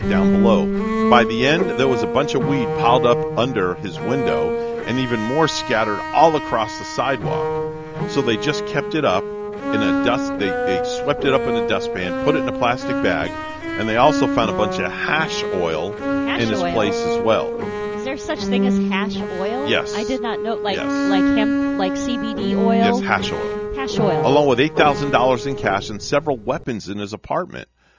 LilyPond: \new Staff \with { instrumentName = "double bass" } { \time 4/4 \tempo 4 = 75 g4 a4 ais4 dis4~ | dis4 ais4 dis'2~ | dis'4 dis4 gis2 | cis'4 b4 ais4 c'4 |
cis'8 dis'8 e'8 cis'8 fis4 gis4 | cis'8 c'8 ais4 gis4 g4 | gis2 cis'2 | g4 gis4 dis4 gis4 | }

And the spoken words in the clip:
down below. By the end, there was a bunch of weed piled up under his window and even more scattered all across the sidewalk. So they just kept it up in a dust, they, they swept it up in a dustpan, put it in a plastic bag, and they also found a bunch of hash oil Hash in his oil. place as well. Is there such thing as hash oil? Yes. I did not know. Like Yes. like hemp, like CBD oil. Yes, hash oil. Hash oil. along with eight thousand dollars in cash and several weapons in his apartment,